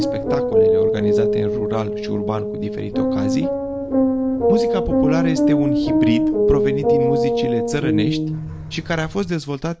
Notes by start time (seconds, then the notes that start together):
0.00 C#4
0.26 B3
0.51 A3
0.97 G#3
2.94 C4
3.41 C#4
3.91 C4
4.40 A#3
4.89 C4
5.35 D4
5.86 D#4
6.32 G#3
6.82 A#3
7.80 D#3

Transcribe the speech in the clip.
spectacolele organizate în rural și urban cu diferite ocazii, muzica populară este un hibrid provenit din muzicile țărănești și care a fost dezvoltat